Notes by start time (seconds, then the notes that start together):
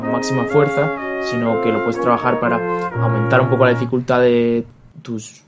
0.00 C4 D#4 G#4 D#5
0.47 C#4 F5
0.97 F#4 D#5
1.45 A3 C4 F4 F5
1.94 A#3 C#4 C#5
2.19 D#4 A#4
2.42 F3 F4 A4 C5
2.90 A#2 C#4 F4 A#4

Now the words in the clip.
máxima fuerza, sino que lo puedes trabajar para aumentar un poco la dificultad de tus